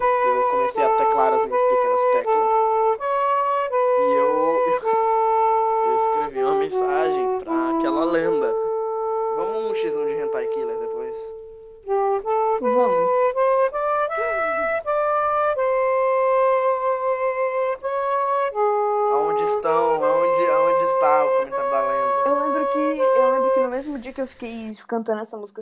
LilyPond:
\new Staff \with { instrumentName = "saxophone" } { \time 4/4 \tempo 4 = 81 b'4 a'4 b'4 a'4 | cis''4 b'4. a'4.~ | a'8 g'8 fis'4 e'4 a'4~ | a'1 |
g'8 a'8 b'4 c''8 d''8 e''4 | d''4 c''2. | cis''4 gis'4. ais'8 c''4~ | c''4 cis''2 c''4 | }